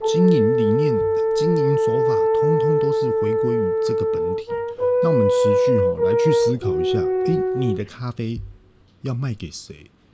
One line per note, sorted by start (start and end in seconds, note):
0.00 4.47 A4
4.47 4.77 A#4
4.78 5.98 B4
5.98 6.58 A#4
6.61 7.81 F#4